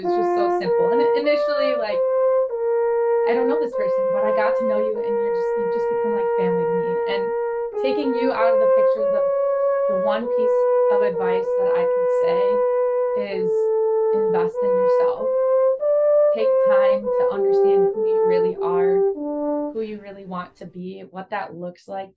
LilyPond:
\new Staff \with { instrumentName = "horn" } { \time 4/4 \tempo 4 = 97 f'4 ais'4 d''4 c''4 | ais'2 c''2 | ais'1~ | ais'8 gis'8 ais'8 c''4 cis''4.~ |
cis''8 b'4. ais'8 b'4.~ | b'4. a'2 b'8~ | b'8 c''4 d''4 c''4 b'8 | g'4 a'4 g'4 d'4 | }